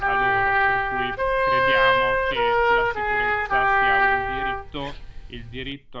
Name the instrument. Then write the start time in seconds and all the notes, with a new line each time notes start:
oboe
0.00 G4
1.17 C5
2.35 A#4
2.94 G#4
3.49 G4